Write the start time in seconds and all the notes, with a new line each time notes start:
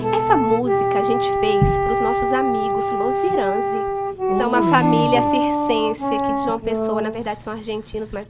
0.00 A4
0.62 G4
4.15 F#4
4.50 E4
4.77 D4
5.95 C#4
6.59 A3